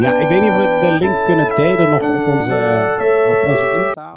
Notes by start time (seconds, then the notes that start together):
0.00 B3 D4 B4 G5
1.00 C#4 E4 A4 A5
1.50 E5
1.99 D4 F#5
2.47 F#3 A4 D5
2.98 A3 C#5 E5
3.48 G4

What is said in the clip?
Ja, ik weet niet of we de link kunnen delen nog op onze, op onze Insta.